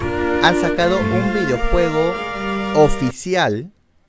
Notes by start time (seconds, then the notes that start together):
0.00 A#3 D4 F4 A#4
0.77 A3 F4 C5 F5
1.55 A#3 A#4 D5
2.15 G#3
2.33 G3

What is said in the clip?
Han sacado un videojuego oficial